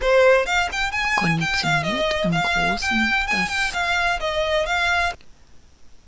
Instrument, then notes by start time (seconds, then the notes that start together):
violin
0.01 C5
0.45 F5
0.71 G5
0.91 G#5
1.40 G5
1.63 F5
1.83 D#5
2.32 F5
2.81 G5
3.27 G#5
3.48 G5
3.73 F5
4.20 D#5
4.65 F5